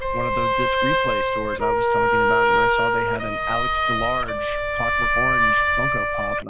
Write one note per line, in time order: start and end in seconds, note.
0.00 1.59 C5
1.59 3.19 A#4
3.19 4.25 D#5
4.27 6.41 D5